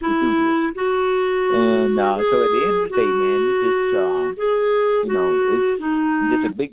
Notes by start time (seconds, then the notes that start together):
0.01 E4
0.75 F#4
2.15 G#4
2.89 F#4
4.36 G#4
5.05 F#4
5.78 D#4